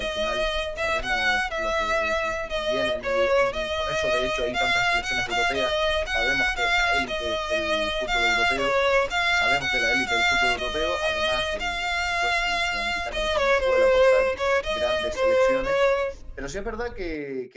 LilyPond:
\new Staff \with { instrumentName = "violin" } { \time 4/4 \tempo 4 = 119 dis''4. e''8 fis''4 e''4~ | e''4 dis''4 cis''4 dis''4~ | dis''4 f''4 fis''8 f''8 dis''4 | fis''4 f''4 dis''2 |
f''4 cis''4 f''4 fis''4 | f''4 dis''2 f''4~ | f''2 dis''8 cis''8 c''4~ | c''8 cis''8 dis''4 c''4 cis''4 | }